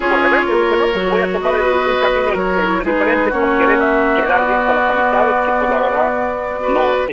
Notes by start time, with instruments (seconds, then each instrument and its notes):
0.00 bassoon C#4, clarinet F4, oboe G#4, flute C#5
0.45 bassoon A#3, oboe A#4
0.93 bassoon F#3, clarinet F#4
1.41 bassoon B3, oboe B4, flute D#5
2.33 bassoon F#3, oboe A#4, flute C#5
2.61 clarinet E4
2.83 bassoon G#3, clarinet D#4, oboe G#4, flute B4
3.28 bassoon A#3, clarinet C#4, oboe F#4, flute C#5
3.80 flute E5
4.24 clarinet B3, bassoon B3, flute D5
6.60 clarinet F#4, oboe B4